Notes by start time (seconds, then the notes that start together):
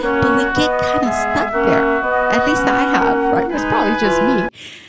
0.00 A#3 C#4 F#4 C#5
0.52 B3 D#5
1.03 G#3 G#4 E5
1.52 A#3 C#4 F#4
2.01 B3 D#5
2.51 C#4 F#5
2.98 A#3
3.49 G#3 D#4 B4 G#5
3.99 E3 F4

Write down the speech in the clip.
but we get kind of stuck there. At least I have, right? It's probably just me.